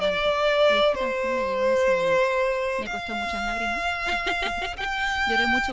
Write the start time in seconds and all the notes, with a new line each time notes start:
0.00 D5
0.94 C5
2.86 F5
4.77 G5